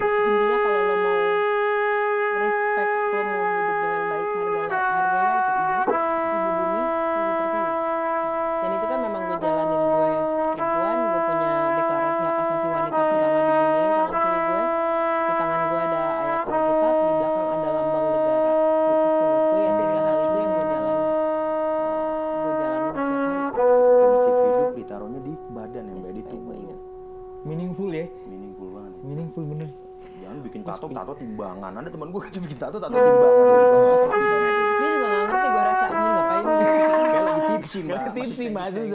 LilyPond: \new Staff \with { instrumentName = "trombone" } { \time 4/4 \tempo 4 = 51 gis'1 | fis'4 e'2. | dis'4 e'2 dis'4 | e'2 dis'2~ |
dis'2.~ dis'8 cis'8 | b4 fis'2.~ | fis'1 | b4 gis'4 fis'8 e'8 dis'4 | }